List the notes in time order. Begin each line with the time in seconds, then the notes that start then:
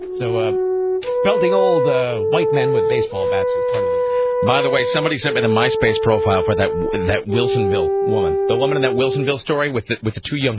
0.00 F#4
1.03 B4
2.07 A4
3.09 B4
5.21 A4
7.27 G4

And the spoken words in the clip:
So, uh, belting old uh, white men with baseball bats is part of it. By the way, somebody sent me the MySpace profile for that that Wilsonville woman, the woman in that Wilsonville story with the with the two young